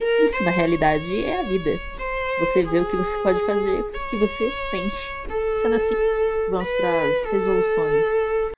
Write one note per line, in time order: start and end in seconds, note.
0.00 0.33 A#4
0.33 0.66 C5
0.66 1.98 C#5
1.98 2.64 C5
2.64 3.94 G#4
3.94 5.25 C#5
5.29 6.60 A4
6.60 7.24 B4
7.24 8.54 A4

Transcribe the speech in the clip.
isso na realidade é a vida. Você vê o que você pode fazer com o que você tem. Sendo assim, vamos para as resoluções